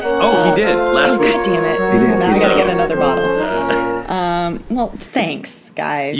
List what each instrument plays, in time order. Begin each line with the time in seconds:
0.00 bassoon A#3, saxophone C#4, horn C#5, oboe F#5
0.31 saxophone D#4
0.59 bassoon A3, saxophone F4, horn C5, oboe F5
1.17 bassoon A#3, horn A#4, oboe C#5
1.45 bassoon G#3
1.76 bassoon F#3, saxophone F#4
2.05 bassoon F3
2.30 bassoon D#3, oboe D#5
2.36 horn C5
2.61 horn A#4, oboe C#5
2.89 bassoon F3, saxophone C4, horn A4, oboe C5
3.21 saxophone C#4
3.35 saxophone D#4
3.46 bassoon A#2, saxophone C#4, horn F4, oboe A#4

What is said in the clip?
Oh, he did last oh, week. God damn it. He no, did. now I got to So, get another bottle. um, well, thanks, guys.